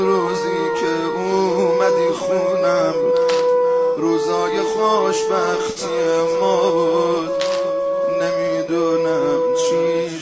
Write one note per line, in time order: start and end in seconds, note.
0.00 1.44 A#4
1.45 2.17 B4
2.18 2.90 C#5
2.90 3.96 B4
3.96 5.77 A4
5.79 7.23 B4
7.23 8.67 C#5
8.68 10.10 B4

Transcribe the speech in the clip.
روزی که اومدی خونم روزای خوشبختی ما بود. نمی‌دونم چی